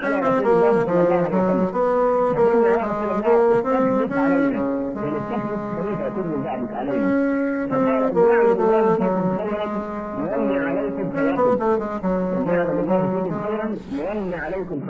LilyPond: \new Staff \with { instrumentName = "bassoon" } { \time 4/4 \tempo 4 = 140 cis'8 c'8 ais4 f4 fis4 | b4. ais4 gis4 ais8~ | ais8 c'4 cis'4 cis4 gis8~ | gis1 |
cis'2 c'4 ais4 | a4 fis4 gis2 | cis2 cis'8 b8 a8 gis8 | fis4 f4 fis4 gis4 | }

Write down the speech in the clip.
على رسول الله صلى الله عليه وسلم. فقلنا يا رسول الله استخلف علينا. يعني استخلف خليفة يكون من بعدك علينا. فقال إن يعلم الله فيكم خيرا يولي عليكم خيركم. إن يعلم الله فيكم خيرا يولي عليكم